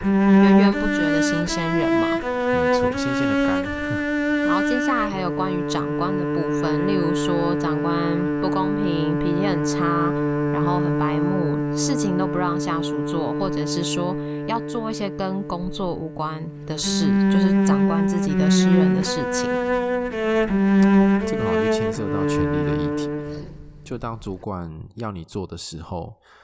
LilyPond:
\new Staff \with { instrumentName = "cello" } { \time 4/4 \tempo 4 = 82 g4 d'4 e'4 b4 | cis'4 d'2 d4~ | d1~ | d1~ |
d1~ | d2. g4~ | g4 fis4 b4. a8 | g4 a4 d2 | }